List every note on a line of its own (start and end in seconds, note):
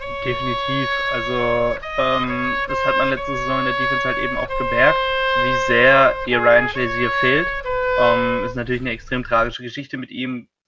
0.00 1.79 C#5
1.82 2.27 D#5
2.28 2.68 C#5
2.68 3.13 C5
3.15 4.49 C#5
4.49 6.28 C5
6.30 6.74 G#4
6.74 7.63 C#5
7.64 8.53 B4